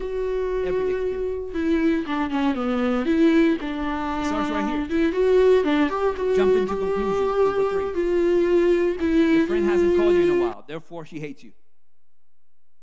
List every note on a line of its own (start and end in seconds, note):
0.00 1.53 F#4
1.54 2.05 E4
2.06 2.30 D4
2.30 2.55 C#4
2.55 3.05 B3
3.05 3.57 E4
3.60 4.89 D4
4.89 5.12 E4
5.12 5.63 F#4
5.64 5.89 D4
5.89 6.15 G4
6.16 6.67 F#4
6.67 7.94 G4
7.94 8.97 F4
9.00 9.47 E4
9.47 10.50 F4